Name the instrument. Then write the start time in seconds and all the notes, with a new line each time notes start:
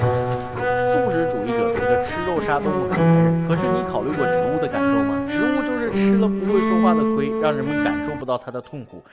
double bass
0.00 B2
0.58 B3
1.46 A#3
1.78 B3
2.07 D#4
2.36 G#3
2.64 F#3
2.95 E3
3.55 F#3
4.15 B3
4.71 C#4
5.27 D4
5.91 G3
6.48 A3
7.65 D4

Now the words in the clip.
素食主义者觉得吃肉杀动物很残忍，可是你考虑过植物的感受吗？植物就是吃了不会说话的亏，让人们感受不到它的痛苦。